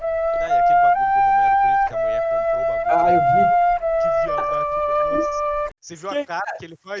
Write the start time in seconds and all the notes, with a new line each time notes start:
0.00 E5
0.48 F5
0.94 G5
1.91 E5
2.84 F5
3.80 E5
4.26 D5